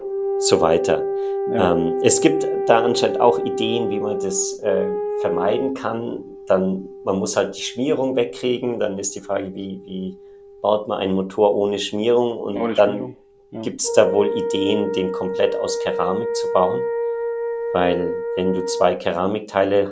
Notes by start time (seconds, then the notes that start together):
0.00 G4
4.61 G#4
5.75 G4
13.84 A#4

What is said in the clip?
so weiter. Ja. Ähm, es gibt da anscheinend auch Ideen, wie man das äh, vermeiden kann. Dann, man muss halt die Schmierung wegkriegen. Dann ist die Frage, wie, wie baut man einen Motor ohne Schmierung? Und ohne dann Schmierung. Ja. gibt es da wohl Ideen, den komplett aus Keramik zu bauen. Weil wenn du zwei Keramikteile